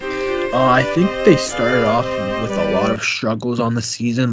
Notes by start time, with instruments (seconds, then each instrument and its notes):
0.00 cello C4, viola D#4, violin G4 C5
0.25 cello D4, viola F4
0.50 cello D#4, viola G4, violin C5
0.74 cello D4, violin B4 D5
0.96 cello C4, violin C5 D#5
1.48 cello B3, viola G#4, violin D5 F5
1.95 cello C4, viola G4, violin C5 D#5
2.47 cello G3, violin B4 D5